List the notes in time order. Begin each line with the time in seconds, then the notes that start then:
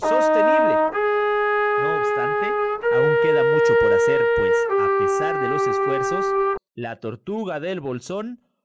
0.03 D#4
0.92 G#4
2.82 A#4
4.69 G4